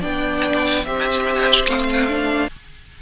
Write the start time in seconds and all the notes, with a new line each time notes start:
0.00 B3 D4 D5 G5
0.84 C4 G4 C5 E5
1.66 A3 C4 F5
2.08 D4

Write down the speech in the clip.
En of mensen in mijn huis klachten hebben.